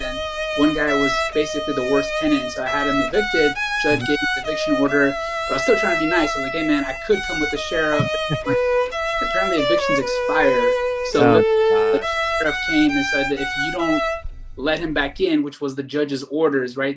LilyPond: \new Staff \with { instrumentName = "violin" } { \time 4/4 \tempo 4 = 135 dis''2 e''4 dis''4~ | dis''2 e''4 fis''4 | gis''4 fis''4 dis''4 e''4~ | e''1 |
fis''4 dis''2 b'4 | e''4. d''8 cis''8 b'4.~ | b'4 a'2 e''4 | fis''4 g''4 fis''4 e''4 | }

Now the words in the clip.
And one guy was basically the worst tenant. So I had him evicted. Judge mm-hmm. gave me the eviction order, but I was still trying to be nice. I was like, hey man, I could come with the sheriff. apparently evictions expire. So oh, the sheriff came and said that if you don't let him back in, which was the judge's orders, right?